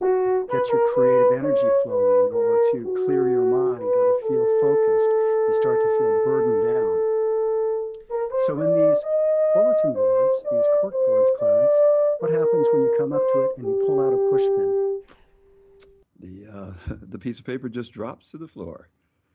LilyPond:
\new Staff \with { instrumentName = "horn" } { \time 4/4 \tempo 4 = 128 fis'4 b'8 ais'8 b'4 cis''4 | b'4 ais'4 fis'2 | b'4 a'2.~ | a'1~ |
a'4~ a'16 ais'8 c''8 d''4 dis''8.~ | dis''4~ dis''16 c''4 d''4 c''8.~ | c''16 d''4.~ d''16 ais'2 | c''4 g'2. | }